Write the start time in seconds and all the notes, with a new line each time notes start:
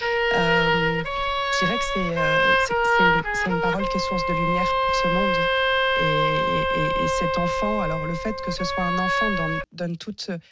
0.00 A#4
1.04 C#5
2.15 C5
2.68 A#4
3.23 G#4
3.48 A#4
3.78 C5
8.57 C#5